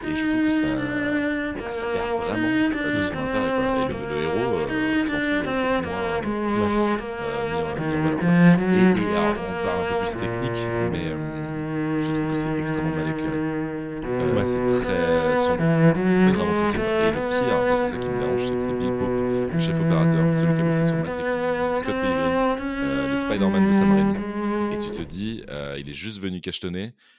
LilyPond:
\new Staff \with { instrumentName = "cello" } { \time 4/4 \tempo 4 = 77 dis'4 d'4 ais4 dis'8 d'8 | c'4 ais4 dis'8 d'8 c'8 ais8 | gis4 ais4 dis8 f8 fis8 gis8 | ais4 ais,4 dis2~ |
dis2 b,4 b4 | e8 fis8 gis8 a8 b4 b,4~ | b,4 e2 b4 | c'4 cis'4 g4 gis4 | }